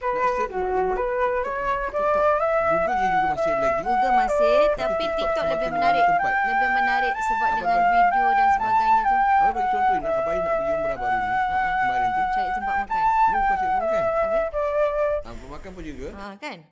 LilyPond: \new Staff \with { instrumentName = "flute" } { \time 4/4 \tempo 4 = 126 b'4 fis'4 b'4 cis''4 | d''4 e''4 fis''4 e''4 | fis''4 d''4 e''2 | f''4 g''2 a''4 |
f''4 g''4 a''4 g''4 | fis''4 e''2 fis''4~ | fis''2~ fis''8 g''8 a''4 | g''8 fis''8 e''4. d''4. | }